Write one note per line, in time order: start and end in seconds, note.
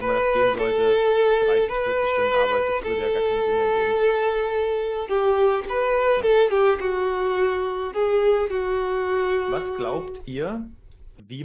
0.00 0.57 B4
0.58 1.68 A4
1.68 2.81 B4
2.83 5.08 A4
5.08 5.64 G4
5.69 6.22 B4
6.22 6.50 A4
6.50 6.78 G4
6.80 7.93 F#4
7.93 8.50 G#4
8.50 10.19 F#4